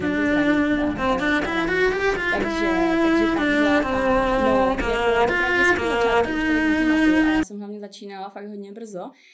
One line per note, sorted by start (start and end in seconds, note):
0.00 0.96 D4
0.97 1.19 C4
1.19 1.43 D4
1.45 1.68 E4
1.68 1.91 F#4
1.91 2.15 G4
2.16 2.40 F4
2.43 3.37 E4
3.37 3.82 D4
3.82 4.78 C4
4.80 5.28 A#3
5.28 5.76 F4
5.77 6.24 A#3
6.24 7.43 D#4